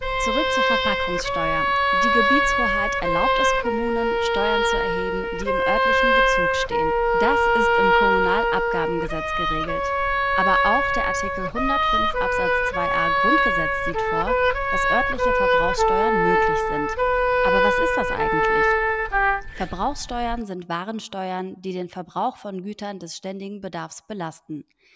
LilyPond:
\new Staff \with { instrumentName = "oboe" } { \time 4/4 \tempo 4 = 99 c''2 cis''2~ | cis''4 c''4 ais'2~ | ais'4 c''2 ais'4~ | ais'2. dis''4 |
cis''2. dis''4 | b'4 cis''2 a'8 b'8 | cis''4 b'4 a'2 | b'2 a'4. g'8 | }